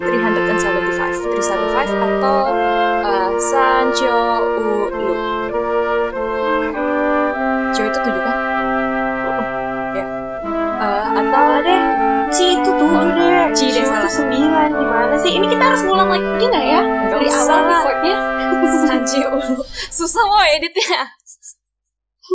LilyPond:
<<
  \new Staff \with { instrumentName = "flute" } { \time 4/4 \tempo 4 = 98 c''2 d''4 dis''4 | f''4 d''2. | c''4 d''4 c''4 d''4 | e''1~ |
e''2 a''4 g''4 | fis''4 e''8 fis''16 g''16 e''2 | d''2~ d''8 e''8 f''8 e''8 | d''4 e''2. | }
  \new Staff \with { instrumentName = "oboe" } { \time 4/4 a'2 ais'2 | c''4 ais'2. | c''4 ais'4 c''4 g'4~ | g'1~ |
g'4 e'4 a'2~ | a'8 b'4 g'8 a'4. g'8 | fis'4 a'4 b'4 a'4~ | a'8 g'2.~ g'8 | }
  \new Staff \with { instrumentName = "clarinet" } { \time 4/4 f'2. g'4 | f'1~ | f'2~ f'8 dis'8 d'4 | c'1~ |
c'4 e'8 b8 cis'8 d'8 e'8 cis'8 | d'2. cis'4 | a4 d'4 g'4 c'4 | d'4 c'2. | }
  \new Staff \with { instrumentName = "bassoon" } { \time 4/4 f2 ais8 a8 g4 | a4 ais2. | a4 ais4 a4 b4 | c'2 c2~ |
c4 gis4 a8 b8 cis'8 a8 | d'8 b8 g8 e8 a4 a,4 | d4 fis4 g4 a4 | b4 c'2. | }
>>